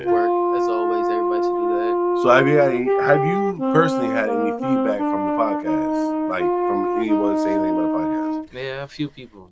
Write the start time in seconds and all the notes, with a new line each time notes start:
0.00 F4
2.82 G4
3.56 C4
4.24 A#3
4.59 C4
4.95 D4
5.62 D#4
6.35 F4
7.04 D#4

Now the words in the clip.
Yeah. work, as always. Everybody should do that. so. Have you had any, have you personally had any feedback from the podcast, like from anyone saying anything about the podcast? Yeah, a few people